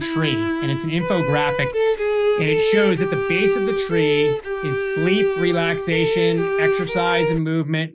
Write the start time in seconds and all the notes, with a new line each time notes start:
0.00 E4
0.98 B4
1.72 A4
1.97 G#4
2.45 A4
2.96 G4
3.90 A4
4.44 G4
5.90 A4
6.37 G4
6.87 A#4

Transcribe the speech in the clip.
tree, and it's an infographic, and it shows at the base of the tree is sleep, relaxation, exercise and movement,